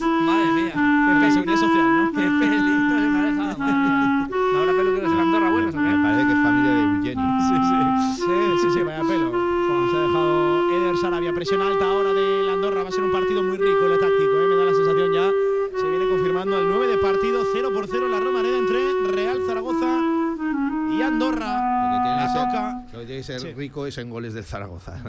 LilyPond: \new Staff \with { instrumentName = "clarinet" } { \time 4/4 \tempo 4 = 84 e'4 d'4 e'4 d'4~ | d'4 cis'4 fis'4 e'4 | d'2 c'4. f'8~ | f'8 e'8 f'2. |
g'2 fis'4 g'4~ | g'2 fis'4 g'4~ | g'4 fis'2~ fis'8 e'8~ | e'8 dis'16 cis'16 dis'4 b2 | }